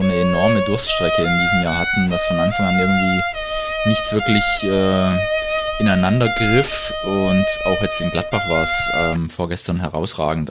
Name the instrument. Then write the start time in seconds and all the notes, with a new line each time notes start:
violin
0.01 C#5
0.86 D#5
1.23 F5
1.66 F#5
2.10 D#5
2.50 F5
3.33 D#5
4.19 F5
4.59 D#5
6.23 F5
6.67 D#5
8.31 F5